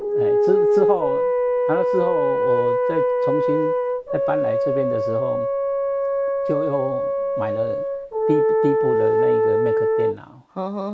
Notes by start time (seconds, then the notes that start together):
0.00 G#4
0.98 B4
4.06 C#5
8.12 A4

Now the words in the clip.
哎，之之后，完了之后，我再重新再搬来这边的时候，就又买了。第第一部的那个 Mac 电脑，